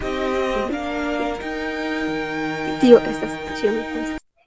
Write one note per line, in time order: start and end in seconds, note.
0.00 0.71 C4
0.00 0.34 D#4
0.00 0.68 G4
0.00 0.71 D#5
0.36 0.67 C4
0.67 1.41 A#3
0.67 1.36 D4
0.67 4.18 A#4
0.67 1.40 F5
1.39 4.18 D#4
1.39 2.07 D#4
1.39 4.18 G5
2.07 3.47 D#3
3.50 4.18 D#4